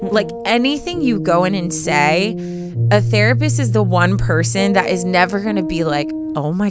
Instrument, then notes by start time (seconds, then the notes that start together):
tuba
0.00 A#3
0.93 D#3
1.84 F3
2.74 A#2
4.55 A#3
5.45 D#4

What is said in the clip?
Like anything you go in and say, a therapist is the one person that is never going to be like, "Oh my